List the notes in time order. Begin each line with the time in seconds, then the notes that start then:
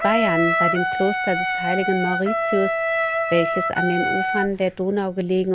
0.00 E5
0.74 F#5
2.25 E5
3.74 F#5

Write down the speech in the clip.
Bayern bei dem Kloster des heiligen Mauritius, welches an den Ufern der Donau gelegen